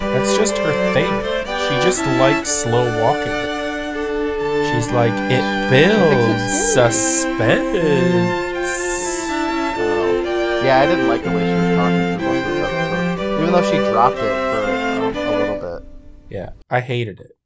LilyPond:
<<
  \new Staff \with { instrumentName = "violin" } { \time 4/4 \tempo 4 = 123 d''2. g''4 | a''4 fis''2.~ | fis''4 a''4 g''2~ | g''1 |
a''4. g''8 a''2~ | a''4 g''2 f''4~ | f''4 g''2 d''4~ | d''4 e''4 f''8. a'16 d''4 | }
  \new Staff \with { instrumentName = "violin" } { \time 4/4 b'4 c''4 b'8 c''8 d''4 | e''4 d''2. | a'2 b'2~ | b'2 c''2~ |
c''2. e''4 | a'4 d''4 c''8 g'8 a'4~ | a'4 c''2 b'4~ | b'4 c''2 b'4 | }
  \new Staff \with { instrumentName = "viola" } { \time 4/4 g'4 a'2 g'8 fis'8 | e'4 a'2. | d'1~ | d'2 e'2 |
f'2. e'4 | f'2 e'4 c'4~ | c'4 e'8 f'8 g'2~ | g'2 c'4 d'4 | }
  \new Staff \with { instrumentName = "cello" } { \time 4/4 g4. fis8 g8 a8 b4 | cis'4 d'2.~ | d'4 d4 g2~ | g2 c'2 |
f4 f'4. e'8 d'8 cis'8 | d'8 c'8 ais4 c'4 f4~ | f4 c8 d8 e8 f8 g4~ | g4 c'4 a4 b4 | }
>>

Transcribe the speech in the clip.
That's just her thing. She just likes slow walking. She's like, it She- she thinks builds suspense. Oh. Yeah, I didn't like the way she was talking through most of this episode, even though she dropped it for um, a little bit. Yeah, I hated it.